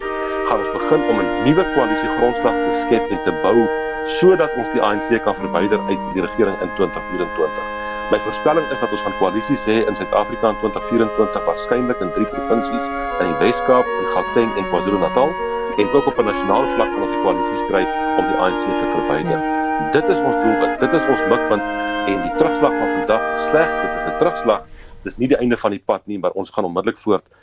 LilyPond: <<
  \new Staff \with { instrumentName = "flute" } { \time 4/4 \tempo 4 = 78 dis''4 f''4 g''4 f''4 | g''2. ais''4 | gis''1~ | gis''2 dis''2 |
f''2 ais''2~ | ais''4 gis''4 ais''4 g''4 | gis''4 g''4 f''4 dis''4 | f''2 dis''2 | }
  \new Staff \with { instrumentName = "oboe" } { \time 4/4 ais'1~ | ais'1 | c''1~ | c''1 |
cis''1~ | cis''8 dis''8 cis''8 b'8 ais'2~ | ais'2~ ais'8 gis'8 g'4 | c''4 ais'8 gis'8 g'2 | }
  \new Staff \with { instrumentName = "clarinet" } { \time 4/4 g'4 f'4 dis'4 d'4 | dis'1~ | dis'1~ | dis'2 gis'2~ |
gis'2 fis'2~ | fis'4 f'2 dis'4 | f'4 dis'4 d'4 dis'4~ | dis'4 d'4 ais2 | }
  \new Staff \with { instrumentName = "bassoon" } { \time 4/4 dis'4 d'4 dis'4 ais4 | dis2 dis'4 g4 | gis1~ | gis1 |
cis'4 b4 ais8 gis8 fis4 | ais8 b8 cis'4 d'4 dis'4 | d'4 dis'4 ais4 c'8 ais8 | gis4 ais4 dis2 | }
>>